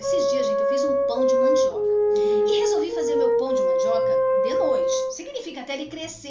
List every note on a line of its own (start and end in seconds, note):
0.00 1.14 C#5
1.14 1.72 C5
1.72 2.87 G#4
2.88 3.46 A#4
3.46 5.19 C5